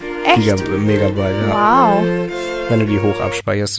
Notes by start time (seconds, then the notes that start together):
0.00 A#3 D4 F4 A#4
0.57 D#3 D#4 G4
0.84 A4 C5
1.13 A#2 F4 A#4 D5
1.70 F3 A4 C5
2.28 A3 C5 F5
2.86 A#3 A#4 C#5